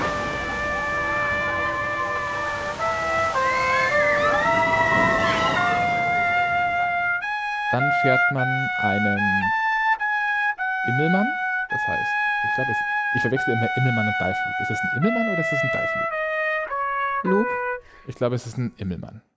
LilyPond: \new Staff \with { instrumentName = "trumpet" } { \time 4/4 \tempo 4 = 108 d''1~ | d''4 e''4 c''4 d''4 | e''2 f''2~ | f''4 gis''4 f''4 fis''4~ |
fis''8 gis''8 a''4 gis''4 fis''4~ | fis''4 gis''2. | fis''2. e''4~ | e''4 dis''4 cis''4 b'4 | }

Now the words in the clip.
Dann fährt man einen Immelmann. Das heißt, ich glaube, ich verwechsel immer Immelmann und Dive Loop. Ist es ein Immelmann oder ist es ein Dive Loop? Loop? Ich glaube, es ist ein Immelmann.